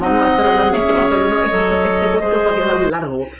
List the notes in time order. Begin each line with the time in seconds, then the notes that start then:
0.00 C4 D#4 D#5 F#5
0.39 G#4
0.72 C#4 C#5 E5
1.10 D#5
1.50 F#3 A4
2.21 G#3 G#4 C5
2.58 F#4